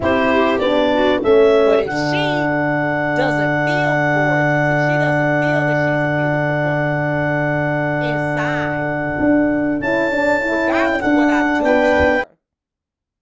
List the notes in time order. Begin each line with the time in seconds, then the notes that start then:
0.00 C4 E4 G4 C5
0.58 B3 D4 D5
0.94 F#4
1.22 A3 C#4 A4 E5
1.84 D3 D4 F#5
9.19 D4
9.79 C#4 E4 A5
10.11 D4
10.40 E4
10.72 G5
11.01 D4 F#5
11.62 B3 B4 G5